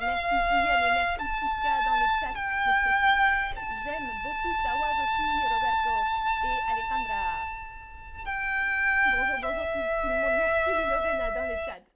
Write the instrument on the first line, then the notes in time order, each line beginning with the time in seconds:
violin
0.00 F5
1.18 A5
2.35 G5
3.56 A5
8.25 G5
9.42 E5